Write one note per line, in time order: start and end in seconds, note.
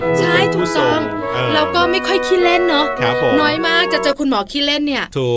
0.00 0.60 E3
0.00 0.57 B3
0.00 1.18 G#4
0.00 0.57 E5
0.57 1.76 E4
0.57 0.89 E4
0.57 1.16 B4
0.90 1.18 D#4
1.18 1.77 C#4
1.18 1.76 A#4
1.18 1.79 C#5
1.76 2.36 B3
1.76 3.87 F#4
1.76 2.36 B4
1.76 2.39 D#5
2.37 2.96 A#3
2.37 2.96 C#5
2.37 2.97 E5
2.96 3.55 B3
2.96 3.55 B4
2.96 3.55 D#5
3.55 4.13 F#3
3.55 4.13 A#4
3.55 4.13 C#5
3.88 4.13 E4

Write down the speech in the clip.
ดูเป็นผู้ทรงแล้วก็ไม่ค่อยขี้เล่นเนาะน้อยมากจะเจอคุณหมอขี้เล่นเนี่ย